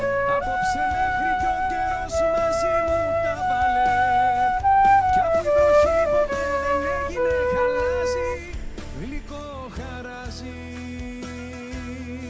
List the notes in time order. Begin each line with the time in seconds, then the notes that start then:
0.00 C#5
0.40 F#5
2.09 E5
3.35 F#5
4.62 G5
5.01 F#5
5.21 E5
5.44 D5
5.85 E5
6.05 D5
6.27 C#5
7.14 B4